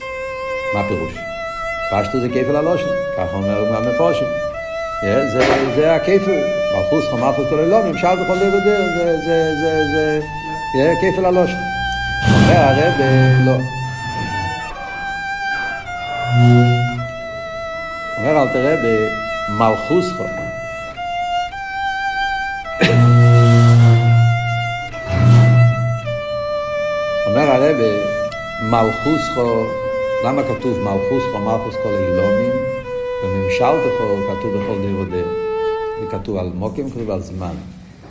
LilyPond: \new Staff \with { instrumentName = "violin" } { \time 4/4 \tempo 4 = 53 c''4 e''4 cis''4 d''4 | e''4 d''2 f''4 | g''4 a''4 g''2 | a''4 g''4 f''4 e''4~ |
e''2~ e''8 f''8 g''4 | e''4 f''4 e''4 d''4~ | d''4 e''4 c''4 b'4 | c''4 b'2 a'4 | }